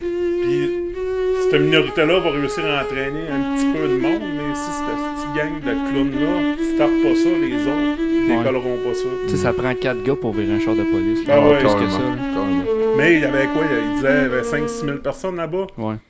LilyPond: \new Staff \with { instrumentName = "viola" } { \time 4/4 \tempo 4 = 128 f'2 fis'2 | gis'2. cis'4 | fis'8 e'8 d'2. | cis'4 d'4 e'2 |
d'4 e'4 fis'2~ | fis'2 e'2 | d'2 cis'4 a4 | d'2 c'8 ais4. | }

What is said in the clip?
Puis cette minorité-là va réussir à entraîner un petit peu de monde, mais si cette petite gang de clowns-là starte pas ça, les autres, ils Ouais. décolleront pas ça. Tu sais, ça prend 4 gars pour virer un char de police. Ah là. ouais, plus que ça, là. Carrément. Mais il y avait quoi? Il disait qu'il y avait 5-6 000 personnes là-bas. Ouais.